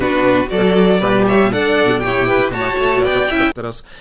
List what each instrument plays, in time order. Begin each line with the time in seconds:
0.00 cello B3, viola D4, violin F#4 B4
0.47 cello F#3, viola F#4, violin A4 D5
1.00 cello G3, viola G4, violin B4
1.26 violin C#5 E5
1.51 cello D4, viola A4, violin D5 F#5
1.99 cello E4, viola G4, violin C#5 G5
2.27 violin B4
2.51 cello F#4, viola F#4, violin C#5 A5
2.78 cello A3
3.02 cello B3, violin D5 G5
3.29 cello C#4, viola E4, violin E5